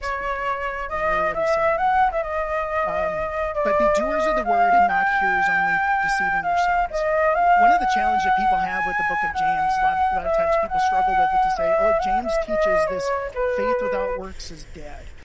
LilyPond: \new Staff \with { instrumentName = "flute" } { \time 4/4 \tempo 4 = 135 cis''2 dis''4 e''4 | fis''8. e''16 dis''2. | d''4 dis''4 f''4 g''4~ | g''2~ g''8 f''4 dis''8~ |
dis''8 f''4 fis''2 gis''8~ | gis''4 fis''2 e''4 | fis''2 e''4 fis''8 e''8 | dis''4 cis''4 b'2 | }